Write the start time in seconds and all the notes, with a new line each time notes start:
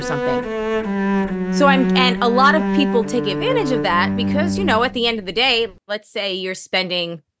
0.00 B3
0.43 A3
0.84 G3
1.29 F#3
2.16 G3
3.04 D3
3.90 G2